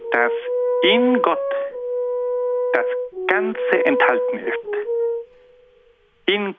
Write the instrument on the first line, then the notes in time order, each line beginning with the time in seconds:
horn
0.00 A#4
0.42 B4
1.27 C#5
1.71 B4
3.12 F#4
3.53 B4
4.42 A#4
4.64 G#4
4.85 A#4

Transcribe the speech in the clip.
dass in Gott das Ganze enthalten ist. In